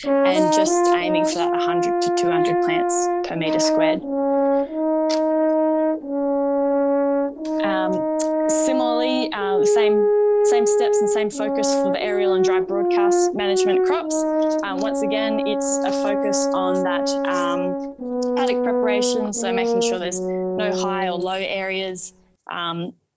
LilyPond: \new Staff \with { instrumentName = "horn" } { \time 4/4 \tempo 4 = 90 cis'8 dis'8 f'8 dis'8 f'2~ | f'4 dis'4 cis'4 dis'4~ | dis'4 cis'2 dis'4~ | dis'2 gis'2~ |
gis'4 cis'4 fis'4 f'4 | fis'4 dis'4 cis'2~ | cis'2. b4~ | b4 ais4 fis2 | }